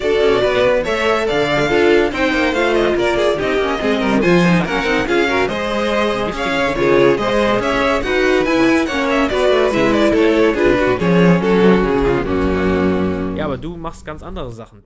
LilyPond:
<<
  \new Staff \with { instrumentName = "violin" } { \time 4/4 \tempo 4 = 142 d''2 e''4 f''4~ | f''4 g''4 f''8 dis''8 d''4 | dis''2 gis''4 fis''4 | f''4 dis''2 f''4 |
cis''4 dis''4 e''4 fis''4 | gis''4 fis''8 e''8 d''4 e''8 d''8 | cis''4 b'4 cis''4 a'4 | gis'4 fis'2. | }
  \new Staff \with { instrumentName = "violin" } { \time 4/4 a'4 b'4 cis''4 d''4 | a'4 c''2 ais'8 gis'8 | g'4 gis'8 ais'8 c''4 ais'4 | gis'8 ais'8 c''2 cis''4 |
gis'4 c''4 cis''4 b'4~ | b'4 cis''4 b'2 | a'4 gis'8 fis'8 gis'4 fis'4~ | fis'8 f'8 cis'2. | }
  \new Staff \with { instrumentName = "viola" } { \time 4/4 fis'2 a'2 | f'4 dis'4 f'2 | dis'8 cis'8 c'4 f'8 dis'8 cis'8 dis'8 | f'8 fis'8 gis'2. |
f'4 gis'2 fis'4 | e'4 cis'4 fis'4 e'4~ | e'4 f'8 fis'8 cis'2~ | cis'8. b16 ais2. | }
  \new Staff \with { instrumentName = "cello" } { \time 4/4 d'8 cis'8 b4 a4 d4 | d'4 c'8 ais8 a4 ais4 | c'8 ais8 gis8 g8 f4 ais8 c'8 | cis'4 gis2 cis'4 |
cis4 gis4 cis'4 dis'4 | e'4 ais4 b8 a8 gis4 | a4 d'4 f4 fis4 | cis4 fis,2. | }
>>